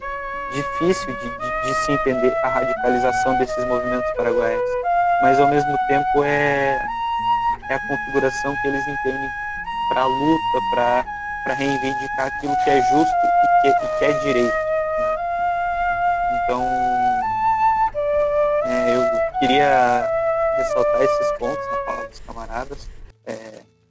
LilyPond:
\new Staff \with { instrumentName = "flute" } { \time 4/4 \tempo 4 = 87 cis''2 dis''4 e''4 | fis''4 dis''4 b'4 f''4 | fis''4 gis''4 ais''4 gis''4~ | gis''2 ais''2 |
gis''2 fis''4 f''4 | dis''2 f''2 | fis''4 a''4 d''4 e''4 | fis''4 e''4 d''4 cis''4 | }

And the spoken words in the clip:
difícil de, de, de, se entender a radicalização desses movimentos paraguaios. mas ao mesmo tempo é, é a configuração que eles entendem para a luta, para reivindicar aquilo que é justo e que, e que é direito. Né? Então, é, eu queria ressaltar esses pontos na fala dos camaradas, é,